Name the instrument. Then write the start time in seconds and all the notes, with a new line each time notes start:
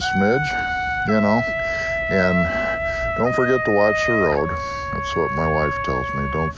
trumpet
0.00 F#5
1.08 E5
3.24 D#5
4.36 C#5